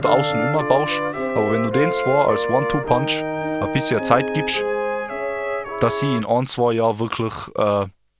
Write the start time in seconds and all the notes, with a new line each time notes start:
0.00 D3 A4 D5 F5
0.29 D4
0.54 F4 A4 D5
0.87 B4
1.13 C4 G4 C5 E5
1.43 A#3
1.70 A3 F4 F5
2.25 A#3 A#4 D5
2.85 D#3 D#4 G5
3.40 D#4
3.96 C4 G#4 G#5
4.53 G#3 G#4 C5
5.07 C#4 C#5 E5
5.64 E4 G#4 C#5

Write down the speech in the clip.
da außen umbaust, aber wenn du den zwar als One-Two-Punch ein bisschen Zeit gibst, dass sie in ein, zwei Jahren wirklich äh,